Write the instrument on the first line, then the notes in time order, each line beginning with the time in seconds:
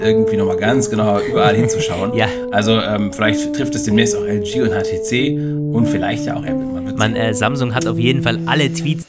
tuba
0.00 A3
0.65 G#3
1.29 A3
1.96 B3
2.60 C#4
3.22 D4
3.87 G#3
4.51 A3
5.16 D3
5.79 D4
6.46 C4
7.11 B3
7.74 E3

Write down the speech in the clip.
irgendwie nochmal ganz genau überall hinzuschauen. Ja. Also ähm, vielleicht trifft es demnächst auch LG und HTC und vielleicht ja auch Apple. Man Man, äh, Samsung hat auf jeden Fall alle Tweets